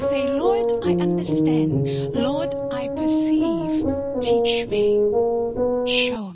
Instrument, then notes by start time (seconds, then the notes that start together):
tuba
0.00 C#4
0.42 A#3
0.83 F3
1.27 D#3
1.71 C#3
2.15 C#4
2.96 D#4
3.40 E4
3.59 D#4
3.85 C#4
4.14 B3
4.24 A#3
4.70 G#3
5.12 A#3
5.56 B3